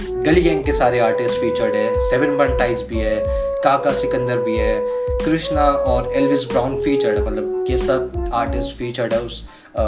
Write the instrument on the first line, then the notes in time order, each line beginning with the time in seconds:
horn
0.00 F#4
0.41 G4
0.64 A4
0.81 B4
2.92 C#5
3.76 B4
5.41 C#5
6.03 B4
6.45 A#4
6.68 G#4
7.27 F#4
8.12 F4
8.34 C#4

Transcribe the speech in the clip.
गली गैंग के सारे आर्टिस्ट फीचर्ड है। सेवन वन टाइज भी है काका सिकंदर भी है कृष्णा और एलविस ब्राउन फीचर्ड है। मतलब ये सब आर्टिस्ट फीचर्ड है उस